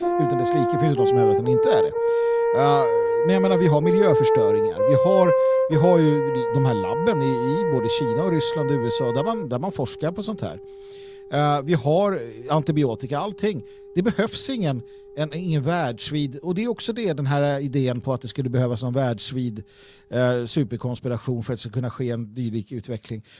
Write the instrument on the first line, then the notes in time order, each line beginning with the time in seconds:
horn
0.00 F4
0.94 G4
1.44 A4
1.92 A#4
3.81 A4
4.76 C5
5.71 A#4
9.50 G4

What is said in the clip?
utan dess like. finns det de som hävdar att den inte är det. Uh, men jag menar, vi har miljöförstöringar. Vi har, vi har ju de här labben i, i både Kina och Ryssland och USA där man, där man forskar på sånt här. Uh, vi har antibiotika, allting. Det behövs ingen, en, ingen världsvid, och det är också det, den här idén på att det skulle behövas en världsvid eh, superkonspiration för att det ska kunna ske en dylik utveckling.